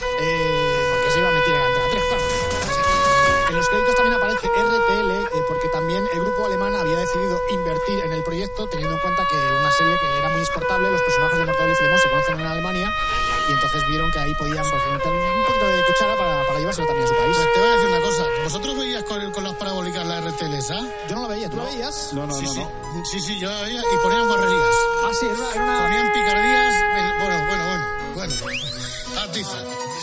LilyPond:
\new Staff \with { instrumentName = "oboe" } { \time 4/4 \tempo 4 = 68 b'2. cis''4 | b'4 ais'4 b'2~ | b'2 cis''2 | b'4 c''4 dis''2~ |
dis''8 cis''8 c''2 ais'4~ | ais'4 gis'2.~ | gis'2. ais'4~ | ais'4 gis'2. | }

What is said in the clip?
eh, porque se iba a meter en Antena 3, claro. En los créditos también aparece RTL, eh, porque también el grupo alemán había decidido invertir en el proyecto, teniendo en cuenta que una serie que era muy exportable, los personajes de Mortadelo y Filemón se conocen en Alemania, y entonces vieron que ahí podían pues, meter un poquito de cuchara para, para llevárselo también a su país. Pues te voy a decir una cosa. ¿Vosotros veías con, con las parabólicas la RTL, ¿ah? Yo no la veía, ¿tú la veías? No, no, sí, sí. Sí, sí, yo la veía y ponían guarrerías. Ah, sí, era una... Era una... Ponían picardías. el- Bueno, bueno, bueno. Bueno. Artiza.